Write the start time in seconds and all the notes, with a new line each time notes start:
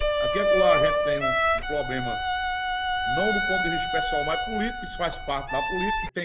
0.00 D5
1.20 E5
1.62 F#5
5.47 A5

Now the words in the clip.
Aqui e acolá a gente tem um, um, problema, não do ponto de vista pessoal, mas político, isso faz parte da política e tem